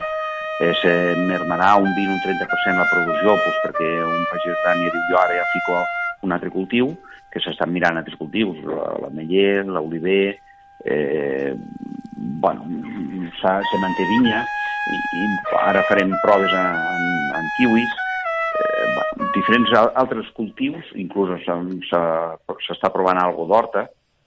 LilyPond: \new Staff \with { instrumentName = "trumpet" } { \time 4/4 \tempo 4 = 97 dis''2. g''4 | f''4 dis''4 d''4 dis''4 | f''2 g''2~ | g''1~ |
g''1~ | g''2 ais''4 gis''4~ | gis''4 dis''4 e''4 fis''4 | gis''4 fis''8 e''8 dis''4 cis''4 | }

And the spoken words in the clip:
eh, se mermarà un 20 un 30% la producció, doncs perquè un pagès gran ja diu jo ara ja fico un altre cultiu, que s'estan mirant altres cultius, l'ameller, l'oliver, eh, bueno, se manté vinya, i, i ara farem proves en, en kiwis, eh, diferents altres cultius, inclús s'està provant algo d'horta,